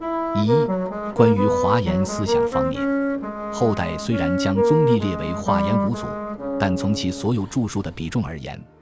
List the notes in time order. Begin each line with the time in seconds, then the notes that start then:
0.00 E4
0.46 A#3
0.67 F#3
0.89 G#3
1.17 A#3
1.35 B3
1.85 F#3
2.06 G#3
2.26 A#3
2.51 C4
2.73 C#4
3.22 G#3
4.10 C#4
4.55 A#3
4.98 G#3
5.45 G3
5.91 G#3
6.37 C#3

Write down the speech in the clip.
一、关于华严思想方面，后代虽然将宗密列为华严五祖，但从其所有著述的比重而言，